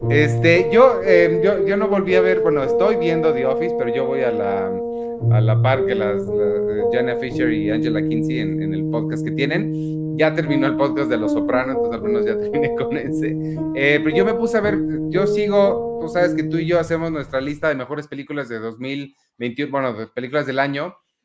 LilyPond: \new Staff \with { instrumentName = "tuba" } { \time 4/4 \tempo 4 = 115 ais,4 ais4 a4 g4 | a4 ais2.~ | ais2 ais,4 g4 | gis4 ais4 dis2~ |
dis1 | dis'4. d'8 c'8 ais8 gis4 | ais4 dis4 dis'4 ais4 | dis4 gis4 ais4 dis4 | }